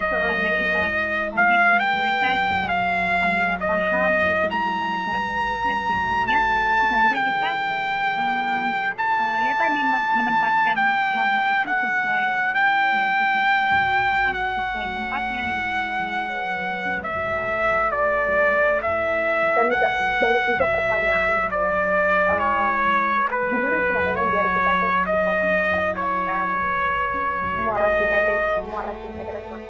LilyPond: \new Staff \with { instrumentName = "trumpet" } { \time 4/4 \tempo 4 = 67 dis''4. f''8 g''4 f''4 | dis''4 ais''2 a''4 | g''2 a''2 | g''4 fis''4 g''2 |
fis''2. e''4 | d''4 e''4 fis''4 e''4 | d''4 cis''4 b'4 cis''4 | dis''4 cis''2 dis''4 | }